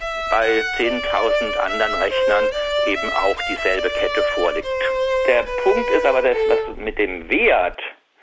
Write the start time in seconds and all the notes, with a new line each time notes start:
0.00 E5
0.41 F#5
0.83 D5
1.67 E5
2.09 C5
2.51 D5
2.93 E5
3.37 F5
3.57 E5
3.77 D5
4.62 C5
5.45 B4
6.31 A4